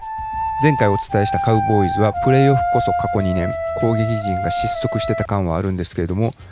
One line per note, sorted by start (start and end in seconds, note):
0.00 1.05 A5
1.08 2.12 G5
2.12 3.16 F5
3.16 4.21 E5
4.22 4.74 F5
4.74 5.25 E5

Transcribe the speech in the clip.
前回お伝えしたカウボーイズはプレーオフこそ過去2年攻撃陣が失速してた感はあるんですけれども